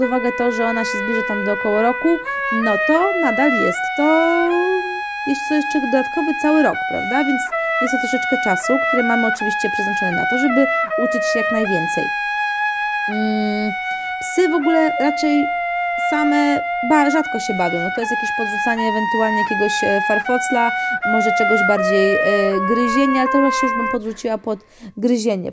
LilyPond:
\new Staff \with { instrumentName = "trumpet" } { \time 4/4 \tempo 4 = 80 b'2. cis''8 dis''8 | e''4 fis''4 gis''2~ | gis''4 fis''4 e''8 fis''4 e''8 | fis''8 gis''4 fis''8 e''8 dis''4 gis''8~ |
gis''4. fis''2 f''8~ | f''2. fis''4 | gis''4 ais''4 gis''4 fis''4 | f''4 dis''4 cis''4 c''4 | }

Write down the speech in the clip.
uwagę to, że ona się zbliży tam do około roku, no to nadal jest to jest to jeszcze dodatkowy cały rok, prawda? Więc jest to troszeczkę czasu, który mamy oczywiście przeznaczone na to, żeby uczyć się jak najwięcej. Mm, psy w ogóle raczej same rzadko się bawią. No to jest jakieś podrzucanie ewentualnie jakiegoś e, farfocla, może czegoś bardziej y, gryzienia, ale to właśnie już bym podrzuciła pod gryzienie,